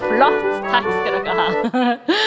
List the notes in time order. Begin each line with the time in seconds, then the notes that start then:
0.00 B3 D4 F#4 B4
0.23 A3
0.41 G3 G4
0.62 E4 C#5
0.82 F#3 F#4 A4 D5
1.03 G3 B4
1.23 A3 E4 A4 E5
1.48 D4 B4